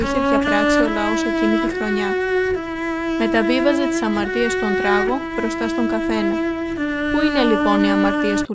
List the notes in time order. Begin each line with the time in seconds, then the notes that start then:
0.01 C#4
0.43 D4
0.85 E4
1.70 F#4
2.55 E4
4.23 F#4
5.09 E4
6.76 D4